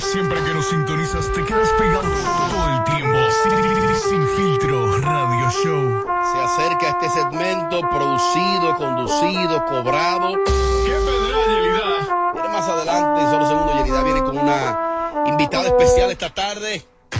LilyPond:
\new Staff \with { instrumentName = "trombone" } { \time 4/4 \tempo 4 = 119 g'2. a'4 | g'8 f'8 e'4 a'2 | g'2 f'4 g'4 | f'2~ f'8 e'4 f'8~ |
f'4. e'8 d'8 e'4 f'8~ | f'8 g'2 a'4 g'8 | f'8 e'4 d'2 c'8~ | c'8 d'8 e'4 d'8. c'16 b4 | }